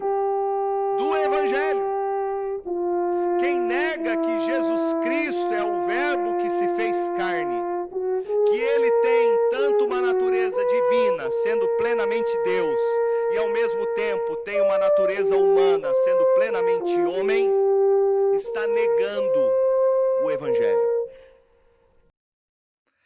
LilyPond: \new Staff \with { instrumentName = "horn" } { \time 4/4 \tempo 4 = 91 g'1 | f'2 e'2 | f'1 | fis'8 gis'8 ais'4. gis'8 fis'4 |
b'4 ais'2.~ | ais'2 d''4 g'4 | c''4 ais'8 f'8 g'2 | ais'4 c''2 ais'4 | }